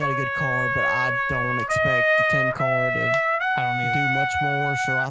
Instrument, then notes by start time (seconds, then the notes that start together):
trumpet
0.00 C#5
1.68 D#5
2.58 E5
3.40 F#5